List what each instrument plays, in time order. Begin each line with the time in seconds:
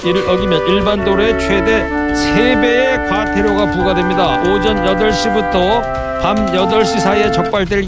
0.00 bassoon B3, clarinet F#4, oboe B4, flute D5
0.48 clarinet G4
0.94 bassoon C#4, clarinet F#4, oboe A4, flute E5
1.45 clarinet E4
1.87 clarinet D4, bassoon D4, flute F#5
3.77 bassoon B3, oboe G4, flute G5
4.72 flute F5
5.65 clarinet C4, bassoon C4, flute E5
6.57 bassoon A3, oboe A4, flute F5